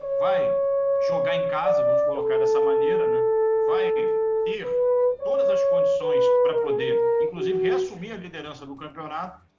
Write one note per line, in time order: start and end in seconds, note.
0.00 1.62 C#5
1.62 2.15 D5
2.15 4.60 A4
4.61 5.16 B4
5.19 6.01 C#5
6.01 6.53 B4
6.53 6.66 A#4
6.66 6.78 G#4
6.78 7.32 A#4
7.36 7.91 F#4